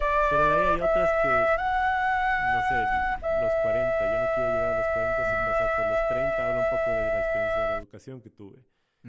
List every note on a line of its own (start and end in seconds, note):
0.00 0.77 D5
0.80 1.57 E5
1.57 3.17 F#5
3.21 7.81 E5